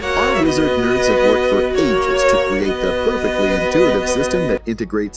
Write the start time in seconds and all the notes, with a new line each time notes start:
0.00 A#3 F#4 C#5 F#5
0.34 E5
0.44 B3 B4 D#5
1.73 A#3 C#5
2.63 B3 B4 D#5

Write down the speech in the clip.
Our wizard nerds have worked for ages to create the perfectly intuitive system that integrates